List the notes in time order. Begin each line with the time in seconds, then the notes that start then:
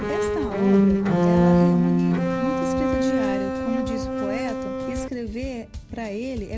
0.00 G#3
0.54 G3
1.09 F3
2.17 C4